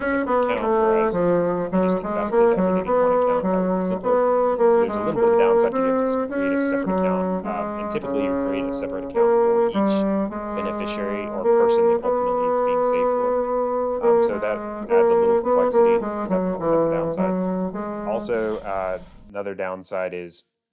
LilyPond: \new Staff \with { instrumentName = "bassoon" } { \time 4/4 \tempo 4 = 105 cis'8 b8 a4 f4 fis8 gis8 | ais8 fis8 b4 fis4 b4 | ais8 gis8 ais4 c'4 cis'4 | fis4 gis4 cis2 |
ais4 g4 gis2 | ais4 b2.~ | b8 ais8 gis4 ais4 b8 ais8 | gis8 fis8 e4 fis4 gis4 | }